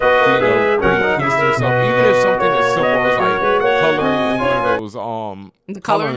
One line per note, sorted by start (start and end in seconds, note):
0.00 0.20 B3
0.00 0.40 F#4
0.00 0.79 B4
0.00 0.40 D#5
0.20 0.40 A#3
0.40 0.81 G#3
0.40 0.79 G#4
0.40 0.80 E5
0.79 1.18 F#3
0.79 0.99 C#4
0.79 1.19 A#4
0.79 1.19 F#5
1.02 1.22 D#4
1.18 1.56 C#3
1.18 1.61 E4
1.18 1.38 G#4
1.18 1.59 E5
1.38 1.58 A#4
1.56 1.96 B2
1.56 4.38 F#4
1.56 2.38 D#5
1.62 2.39 B4
1.99 2.39 B3
2.38 2.78 A#3
2.38 2.78 C#5
2.38 2.99 C#5
2.78 3.18 B3
2.78 3.20 D#5
3.02 3.22 B4
3.18 3.38 F#3
3.18 3.41 A#4
3.18 3.60 C#5
3.40 3.60 G#3
3.40 3.61 B4
3.60 3.99 A#3
3.60 4.01 C#5
3.60 3.99 F#5
3.99 4.39 C4
3.99 4.40 D#5
3.99 4.79 G#5
4.38 4.79 C#4
4.38 4.78 F4
4.38 4.60 C#5
4.62 4.79 B4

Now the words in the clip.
to you know bring peace to yourself. Even if something as simple as like coloring in one of those um the coloring,